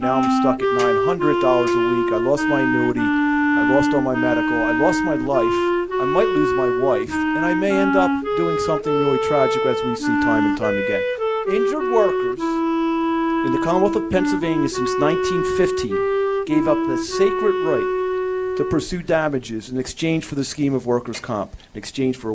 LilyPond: \new Staff \with { instrumentName = "clarinet" } { \time 4/4 \tempo 4 = 102 c'4 g'4 f'2 | dis'4 d'2 dis'4~ | dis'4 f'4 fis'2 | dis'4 cis'4 gis'4 a'4~ |
a'4 d'4 b'4 a'8 g'8 | fis'4 e'2. | d'8 e'8 fis'2 g'4 | e'4 fis'2. | }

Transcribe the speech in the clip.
Now I'm stuck at $900 a week. I lost my annuity. I lost all my medical. I lost my life. I might lose my wife, and I may end up doing something really tragic, as we see time and time again. Injured workers in the Commonwealth of Pennsylvania since 1915 gave up the sacred right to pursue damages in exchange for the scheme of workers' comp, in exchange for a